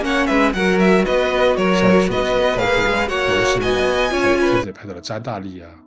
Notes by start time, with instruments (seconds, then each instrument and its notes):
0.00 cello A#3, viola C#4, violin C#5 F#5
0.26 cello G#3, violin B4 E5
0.53 cello F#3, viola F#4, violin A#4 F#5
0.79 violin E5
1.05 cello B3, violin B4 D#5
1.56 cello F#3, violin A#4 C#5
2.07 cello B3, violin B4 D#5
2.58 cello A#3, viola G#4, violin F5
2.87 cello G#3
3.08 cello A#3, viola F#4, violin C#5 F#5
3.60 cello B3, violin D#5 G#5
4.10 cello C#4, viola F4, violin C#5
4.41 violin B4